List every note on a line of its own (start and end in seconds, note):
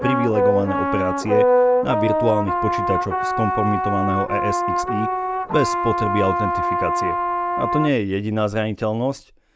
0.00 0.30 C#4
0.33 0.63 B3
0.64 1.25 C#4
1.27 1.87 B3
1.87 2.46 D#4
2.46 3.07 F4
3.10 4.28 F#4
4.28 4.86 F4
4.86 5.47 F#4
5.52 7.90 F4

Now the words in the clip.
privilegované operácie na virtuálnych počítačoch z kompromitovaného ESXi bez potreby autentifikácie. A to nie je jediná zraniteľnosť.